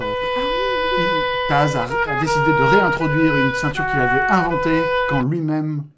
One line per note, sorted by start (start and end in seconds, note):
0.00 1.88 B4
1.90 2.06 A#4
2.06 2.25 G#4
2.25 2.99 A#4
2.99 3.74 B4
3.74 4.49 F#4
4.49 5.23 B4